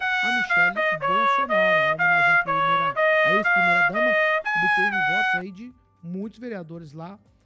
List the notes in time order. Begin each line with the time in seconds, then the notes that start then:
0.00 F#5
0.48 F5
0.75 D#5
1.01 C#5
1.48 D#5
1.98 F5
2.46 C#5
2.95 D#5
3.43 F5
3.93 D#5
4.44 G#5
4.91 F#5